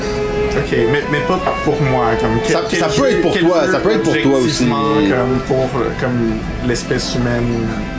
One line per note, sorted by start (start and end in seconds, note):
0.00 0.68 G#4
0.69 1.01 A4
1.01 1.35 B4
1.37 1.69 C#5
1.69 2.71 A4
2.73 3.41 G#4
3.42 4.78 E4
4.78 5.10 A4
5.10 5.45 G4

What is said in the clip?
Ok, mais, mais pas pour moi. Comme quel- Ça- quel ça peut jeu- être pour toi, ça peut être pour toi aussi. Comme pour euh, comme l'espèce humaine